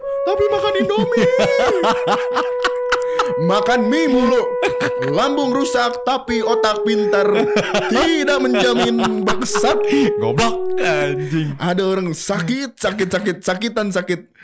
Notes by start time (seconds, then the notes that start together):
0.00 C#5
0.94 B4
6.27 A4
6.70 G#4
7.64 F#4
9.48 G#4
10.39 F#4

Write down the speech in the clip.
Tapi makan Indomie. makan mie mulu. Lambung rusak tapi otak pintar. Tidak menjamin bangsat. Goblok anjing. Ada orang sakit, sakit, sakit, sakitan, sakit.